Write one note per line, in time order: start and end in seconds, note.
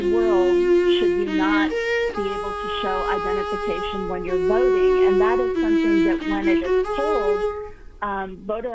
0.00 1.26 F4
1.26 1.69 D#4
1.70 2.13 A#4
2.14 4.28 G#4
4.28 5.55 F#4
5.55 6.19 E4
6.20 6.42 D#4
6.42 6.63 E4
6.64 6.84 F#4
6.84 7.70 G#4